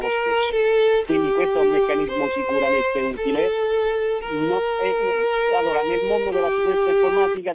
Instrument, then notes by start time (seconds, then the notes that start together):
violin
0.00 A#4
0.51 A4
1.08 G4
2.08 C5
3.16 A4
4.21 A#4
6.31 G4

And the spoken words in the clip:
lo stesso. Quindi questo è un meccanismo sicuramente utile. No, eh, allora, nel mondo della sicurezza informatica